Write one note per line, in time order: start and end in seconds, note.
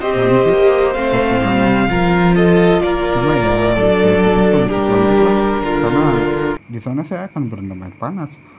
0.00 0.48 C4
0.00 0.94 G4
0.00 1.88 C5
0.00 0.93 D#5
0.49 0.95 A#3
0.93 1.42 A3
0.93 1.88 C4
0.93 2.34 F5
1.44 1.88 G3
1.88 2.81 F3
1.88 3.76 F4
1.88 2.35 A#4
2.35 2.82 A4
2.35 2.81 D#5
2.81 3.76 A#3
2.81 3.75 A#4
2.81 4.69 D5
3.75 4.70 F#3
3.75 6.57 D4
3.75 4.68 A4
4.68 5.62 G3
4.68 5.62 G4
4.68 6.57 A#4
5.62 6.55 D3
5.62 6.57 F4